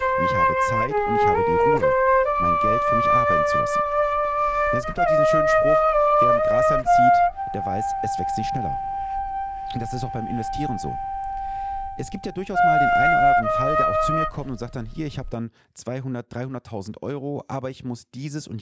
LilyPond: \new Staff \with { instrumentName = "flute" } { \time 4/4 \tempo 4 = 134 c''2 gis'4 ais'4 | c''4 d''2.~ | d''2~ d''8. dis''16 f''16 dis''8.~ | dis''4~ dis''16 d''4 dis''4 f''8.~ |
f''16 g''2.~ g''8.~ | g''1~ | g''1 | f''2 dis''2 | }